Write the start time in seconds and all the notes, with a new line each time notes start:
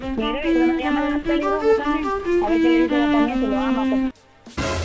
0.00 C4
0.20 D4
0.43 E4
0.81 D4
1.25 E4
1.41 G4
1.61 A4
1.82 D4
2.03 G4
2.25 F4
2.48 E4
2.88 D4
3.28 C4